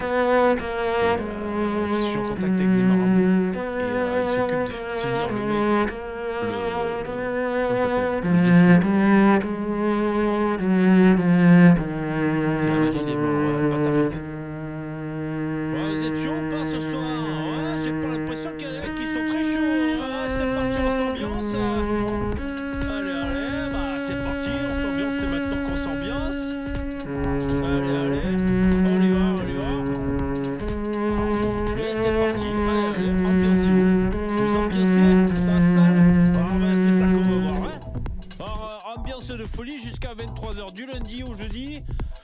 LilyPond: \new Staff \with { instrumentName = "cello" } { \time 4/4 \tempo 4 = 51 b8 ais8 gis4 fis4 b4 | ais8 gis8 ais4 b4 f8 g8 | gis4 fis8 f8 dis4 d4 | dis1 |
dis'4 c'4 gis4 cis'4~ | cis'2. cis4 | fis4 cis4 gis4 a8 gis8 | fis4 gis8 fis8 f4 fis4 | }